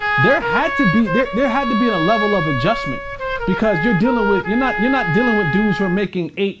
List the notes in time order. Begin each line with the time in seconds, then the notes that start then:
0.00 G#4
0.41 A#4
0.60 C#5
1.05 C5
1.24 C#5
3.19 C5
3.39 A#4
3.62 G#4
4.03 A#4
4.43 G#4